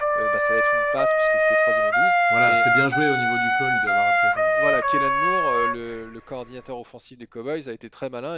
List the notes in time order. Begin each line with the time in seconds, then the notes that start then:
0.00 D5
0.97 D#5
1.91 F5
2.91 F#5
3.86 F5
4.35 D#5
4.81 C#5